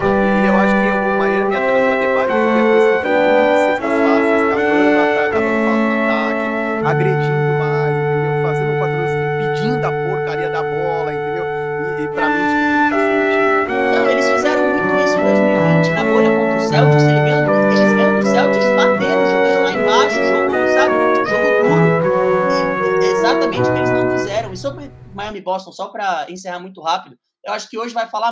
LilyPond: <<
  \new Staff \with { instrumentName = "trumpet" } { \time 4/4 \tempo 4 = 79 d''2 e''4 fis''4 | g''4 e''4 fis''4 e''4~ | e''4 fis''2.~ | fis''1 |
a''4 e''4 fis''8 e''8 d''4 | e''2 fis''4 d''4 | e''4 fis''4 e''4 dis''8 cis''8 | dis''8 e''8 cis''2 b'4 | }
  \new Staff \with { instrumentName = "horn" } { \time 4/4 b'2 c''2 | b'4 a'2.~ | a'1~ | a'1~ |
a'4 g'4 fis'2 | b'4 a'2 b'8 ais'8 | b'4 ais'4 gis'8 fis'4. | b'2 ais'4 fis'4 | }
  \new Staff \with { instrumentName = "horn" } { \time 4/4 g'2. a'4 | d'4 e'4 d'4 cis'4~ | cis'4 d'2.~ | d'1~ |
d'2 cis'4 d'4~ | d'4 cis'4 d'2 | cis'8 b8 cis'4 b8 cis'8 dis'4 | gis'4 fis'8 cis'8 fis'8 e'8 dis'4 | }
  \new Staff \with { instrumentName = "double bass" } { \time 4/4 g2 c'4 a4 | b4 cis'4 d'4 a4~ | a4 d2.~ | d1 |
d'2 ais4 b8 fis8 | g8 e8 a4 d4 g4~ | g4 fis4 gis8 ais8 b8 ais8 | gis8 e8 fis2 b,4 | }
>>